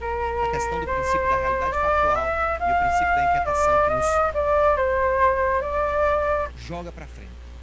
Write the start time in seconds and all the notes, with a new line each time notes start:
0.01 A#4
0.86 C5
1.71 D5
2.15 E5
2.59 F5
3.45 D5
3.88 D#5
4.34 D5
4.76 C5
5.61 D5